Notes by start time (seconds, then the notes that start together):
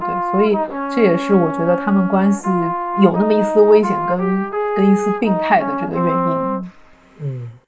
0.00 F4
0.51 D#4
0.69 C#4
2.43 F4
3.14 D#4
3.82 F4
4.18 G4
4.51 G#4
5.25 D#4
5.57 C#4
5.93 C4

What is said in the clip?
对，所以这也是我觉得他们关系有那么一丝危险跟。跟一丝病态的这个原因，嗯，